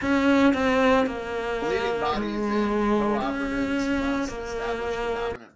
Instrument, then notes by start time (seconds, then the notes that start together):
cello
0.01 C#4
0.54 C4
1.06 A#3
2.14 G#3
3.21 C#4
4.28 A#3